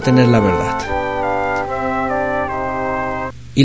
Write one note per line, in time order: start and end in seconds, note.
0.00 0.84 A3
0.00 0.85 C4
0.00 0.83 A4
0.00 0.82 F#5
0.82 1.66 B3
0.82 1.67 D4
0.82 3.30 G4
0.82 1.22 G5
1.22 1.63 F5
1.66 2.48 C4
1.66 2.08 C4
1.66 2.09 E5
2.08 2.48 D4
2.08 2.48 D5
2.48 3.30 C3
2.48 3.30 D#4
2.48 3.30 C5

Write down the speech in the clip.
tener la verdad. Y